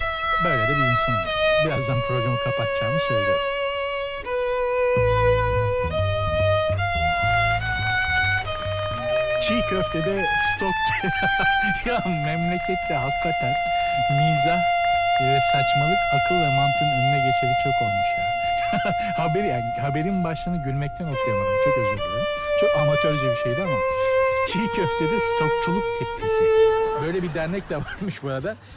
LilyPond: \new Staff \with { instrumentName = "violin" } { \time 4/4 \tempo 4 = 71 e''4. dis''8 cis''2~ | cis''4 b'2 dis''4 | f''4 fis''4 dis''2 | gis''8 a''8 g''4 f''2~ |
f''1~ | f''1~ | f''4 c''4 d''2 | c''4 ais'2 a'4 | }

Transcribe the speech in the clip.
Böyle de bir insanım yani. Birazdan programı kapatacağımı söylüyorum. çiğ köftede stok ya memlekette hakikaten mizah ve saçmalık akıl ve mantığın önüne geçeli çok olmuş ya. Haberi yani haberin başlığını gülmekten okuyamadım. Çok özür dilerim. Çok amatörce bir şeydi ama çiğ köftede stokçuluk tepkisi. Böyle bir dernek de varmış bu arada.